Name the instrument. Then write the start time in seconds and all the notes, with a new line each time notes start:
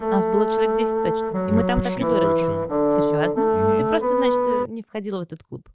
bassoon
0.00 A3
1.32 F#3
2.00 E3
2.68 D3
3.35 A3
4.00 B3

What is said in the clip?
У нас было человек 10 точно. И мы там так и выросли. Серьезно? Ты просто, значит, не входила в этот клуб.